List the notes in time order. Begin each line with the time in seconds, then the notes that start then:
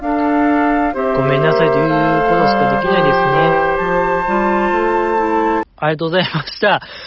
0.00 D4 A4 F5
0.93 C4 G4 C5 E5
1.41 A#3
1.86 A3 A4 F5
2.37 G3
2.83 F3 G4 G5
3.30 E3
3.76 F3 A5
4.26 G3 F4
4.71 A3
5.17 E4